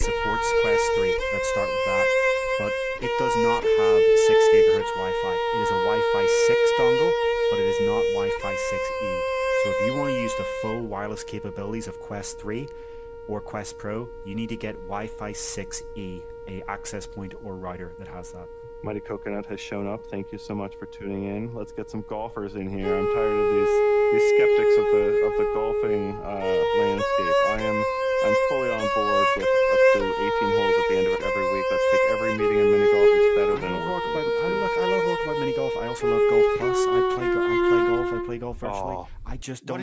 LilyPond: \new Staff \with { instrumentName = "violin" } { \time 4/4 \tempo 4 = 50 ais'4 c''4. ais'8 a'4 | ais'2. c''4~ | c''4 ais'2.~ | ais'1~ |
ais'2. gis'4~ | gis'2 ais'8 cis''8 c''4 | cis''8 c''8 ais'4 c''4 gis'4 | ais'2 gis'8 fis'8 f'4 | }